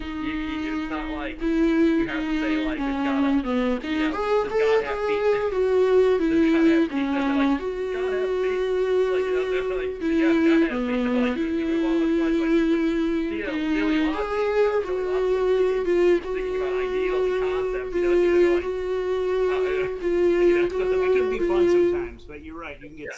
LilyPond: \new Staff \with { instrumentName = "viola" } { \time 4/4 \tempo 4 = 87 dis'2 e'4 dis'4 | cis'4 b8 dis'8 gis'8 a'8 gis'4 | fis'4 e'4 cis'4 fis'4~ | fis'2~ fis'8 e'4 b8~ |
b8 e'2. dis'8~ | dis'8 gis'4 fis'4. f'8 fis'8~ | fis'2 f'4 fis'4~ | fis'4 f'4 fis'4 f'4 | }